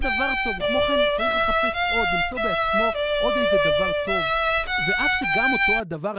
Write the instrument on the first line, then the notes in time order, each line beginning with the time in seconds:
violin
0.01 G5
0.60 D5
1.18 E5
1.73 F5
2.36 E5
2.94 D5
4.07 E5
4.67 F#5
5.23 G5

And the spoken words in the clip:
דבר טוב, וכמו כן צריך לחפש עוד, למצוא בעצמו עוד איזה דבר טוב. ואף שגם אותו הדבר